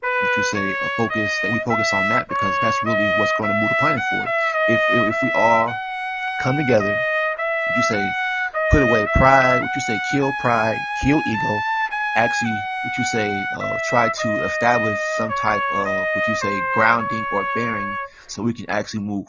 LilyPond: \new Staff \with { instrumentName = "trumpet" } { \time 4/4 \tempo 4 = 106 b'4 cis''4 dis''4 e''4 | cis''4 dis''4 e''4 fis''8 e''8 | dis''4 e''4 fis''2 | dis''4 e''4 fis''4 dis''4 |
e''4 fis''4 gis''2 | a''4 gis''4 fis''2 | e''4 dis''2 cis''4 | dis''4 c''4 cis''2 | }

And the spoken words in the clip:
what you say, a focus that we focus on that because that's really what's going to move the planet forward. If if we all come together, would you say, put away pride, would you say, kill pride, kill ego, actually, would you say, uh, try to establish some type of, would you say, grounding or bearing so we can actually move